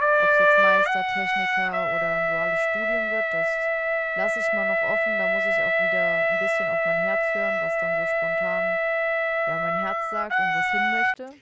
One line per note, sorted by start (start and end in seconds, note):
0.00 0.85 D5
0.85 1.71 F#5
1.72 10.29 E5
10.30 11.14 F#5